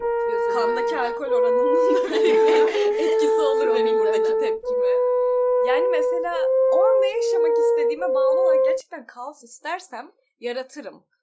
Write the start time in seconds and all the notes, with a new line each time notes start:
0.00 A#4
1.25 B4
2.10 A4
2.72 G#4
2.93 A4
4.63 B4
6.32 C5
7.13 A#4
7.98 C5